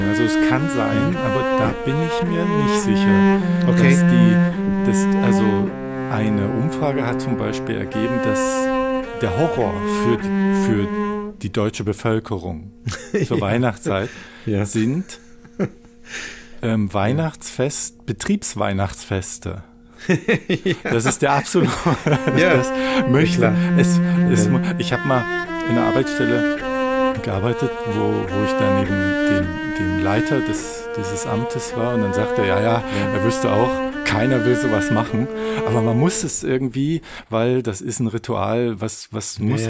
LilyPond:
\new Staff \with { instrumentName = "cello" } { \time 4/4 \tempo 4 = 53 dis'8 cis'8 c'8 ais8 gis8 g8 f4 | g4 c2 c'4 | ais8 gis8 g8 gis8 ais2~ | ais1~ |
ais2.~ ais8 c'8~ | c'8 f4. f'8 e'8 d'8 c'8 | ais4 c'8 d'8 dis'4 ais4 | b4 c'4 d'4 a4 | }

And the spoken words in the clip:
Ja. Also es kann sein, aber da bin ich mir nicht sicher, Okay. dass die, das, also eine Umfrage hat zum Beispiel ergeben, dass der Horror für die, für die deutsche Bevölkerung zur Weihnachtszeit Ja. sind ähm, Weihnachtsfest, Betriebsweihnachtsfeste. Das ist der absolute, Ja, das möchte, klar. es, es, Ja. ich habe mal in einer Arbeitsstelle gearbeitet, wo, wo ich da neben dem, dem Leiter des, dieses Amtes war und dann sagte er, ja, ja, er wüsste auch, keiner will sowas machen, aber man muss es irgendwie, weil das ist ein Ritual, was, was muss ja.